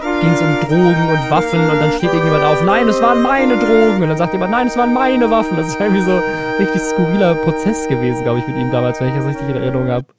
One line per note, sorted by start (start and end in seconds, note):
0.00 0.68 D4
0.00 0.65 F4
0.00 2.00 A#4
0.00 0.68 F5
0.65 1.48 D#4
0.65 1.33 D#4
0.65 1.35 G5
1.33 1.99 A#3
1.33 1.98 F5
1.52 2.02 D4
1.98 2.68 B3
1.98 3.35 G4
1.98 2.68 D5
1.98 2.65 G5
2.68 3.35 C4
2.68 3.35 C5
2.68 3.35 D#5
3.35 4.00 D4
3.35 4.01 F4
3.35 10.01 A#4
3.35 4.01 F5
4.00 6.00 D#4
4.00 10.01 D#4
4.00 10.01 G5
6.01 8.67 D#3
8.67 9.33 D#4
9.33 9.99 C#4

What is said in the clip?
ging es um Drogen und Waffen und dann steht irgendjemand auf, nein, es waren meine Drogen und dann sagt jemand, nein, es waren meine Waffen. Das ist irgendwie so richtig skurriler Prozess gewesen, glaube ich, mit ihm damals, wenn ich das richtig in Erinnerung habe.